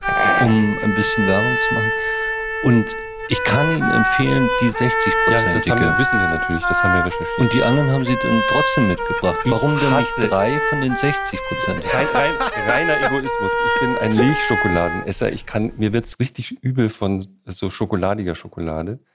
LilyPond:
\new Staff \with { instrumentName = "oboe" } { \time 4/4 \tempo 4 = 127 g'4 a'2.~ | a'2. b'4 | fis'4 b'4 a'2 | fis'2 f'4 ais'4~ |
ais'4 c''2 ais'8 a'8 | ais'2 a'4 g'4 | c''4 ais'4. gis'4. | ais'2 gis'2 | }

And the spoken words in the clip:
um ein bisschen Werbung zu machen. Und ich kann Ihnen empfehlen, die 60 Ja, das wir, wissen wir natürlich, das haben wir recherchiert. und die anderen haben Sie dann trotzdem mitgebracht. Ich Warum denn nicht drei von den 60 Prozent? Rein, rein, reiner Egoismus. Ich bin ein Milchschokoladenesser. Ich kann, mir wird's richtig übel von so schokoladiger Schokolade.